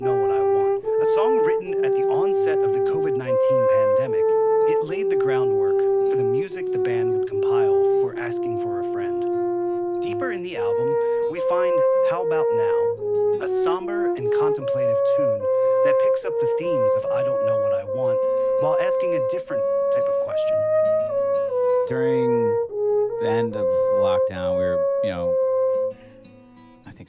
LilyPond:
\new Staff \with { instrumentName = "horn" } { \time 4/4 \tempo 4 = 74 g'4 a'4 g'2 | c''4 a'4 g'2 | fis'4 g'4 f'2~ | f'4 ais'4 c''4 ais'4 |
gis'8 fis'8 f'8 gis'8 cis''4 c''4 | ais'8 c''8 cis''4 c''2 | cis''4 dis''4 cis''8 b'8 ais'4 | gis'8 ais'8 c''4 cis''4 c''4 | }